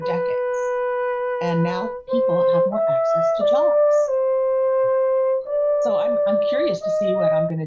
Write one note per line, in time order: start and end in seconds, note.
0.00 2.04 B4
2.07 2.72 C5
2.72 3.40 E5
3.40 4.07 D5
4.07 5.44 C5
5.45 6.81 D5
6.81 7.49 D#5